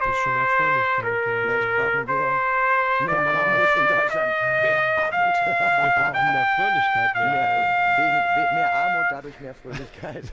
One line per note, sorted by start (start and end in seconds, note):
0.00 1.02 C5
1.03 2.04 A#4
2.08 3.07 C5
3.07 4.09 D5
4.09 5.11 D#5
5.11 6.13 F5
6.13 7.14 G5
7.14 9.18 F5